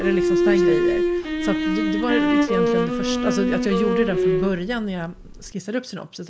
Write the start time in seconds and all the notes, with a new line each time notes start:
0.00 F4
1.24 D#4
2.07 D4
2.48 A#3
2.86 B3
3.69 A#3
4.11 F#3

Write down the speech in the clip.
Eller liksom det. grejer. Så att det, det var liksom egentligen det första. Alltså att jag gjorde den från början när jag skissade upp synopsis.